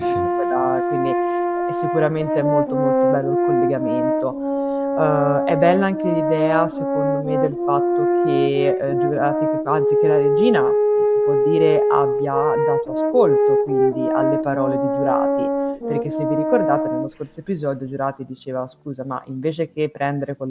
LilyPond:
\new Staff \with { instrumentName = "horn" } { \time 4/4 \tempo 4 = 112 f'1 | dis'8 d'8 c'4 f'4 dis'4 | cis'2. dis'4~ | dis'8 cis'4 c'8 f'2 |
fis'8 f'8 dis'4 gis'2~ | gis'2. ais'4 | dis'8 gis'4 g'8 dis'4 cis'4~ | cis'4. ais8 dis'2 | }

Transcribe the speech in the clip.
sì, sì. Da, quindi è sicuramente molto molto bello il collegamento. Uh, è bella anche l'idea, secondo me, del fatto che uh, Giurati, anzi che la regina si può dire abbia dato ascolto quindi alle parole di Giurati, perché se vi ricordate nello scorso episodio Giurati diceva scusa ma invece che prendere con